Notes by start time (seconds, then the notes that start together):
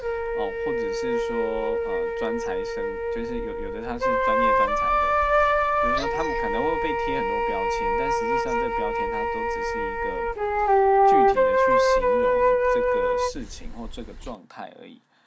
0.00 A#4
4.00 C5
4.67 D5
6.01 A#4
10.36 G#4
10.67 G4
11.35 C5
12.00 B4